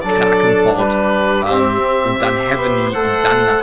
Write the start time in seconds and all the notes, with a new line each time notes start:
0.00 F#3 D4 A4 D5
0.75 G3 G4 B4
1.45 C4 E5
2.19 G4 C5
2.56 B3
2.92 A3 A4 F#5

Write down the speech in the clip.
Krakenport ähm, und dann Heavenly und dann nach